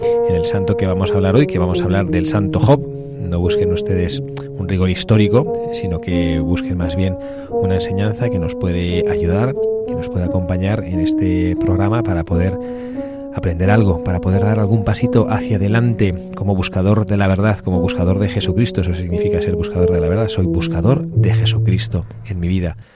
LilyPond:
\new Staff \with { instrumentName = "tuba" } { \time 4/4 \tempo 4 = 88 ais4. gis8 fis8 f8 dis4 | cis4 gis4 cis4 fis8 gis8 | ais4 c'4 cis'4 ais4 | b4 gis4 a8 b8 cis'4 |
dis'4 e'4 b4 cis'4 | b4 ais4 b4 fis4~ | fis2 b4 fis4 | gis4 a4 e4 a,4 | }